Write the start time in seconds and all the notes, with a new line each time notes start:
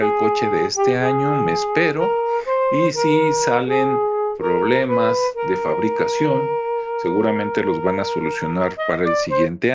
0.00 G#4
0.74 G4
0.99 G#4
1.95 A#4
2.45 C5
2.93 A#4
3.65 G#4
4.38 A#4
4.85 B4
5.34 A#4
8.76 D#5
9.03 D5
9.28 C5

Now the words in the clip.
el coche de este año, me espero, y si salen problemas de fabricación, seguramente los van a solucionar para el siguiente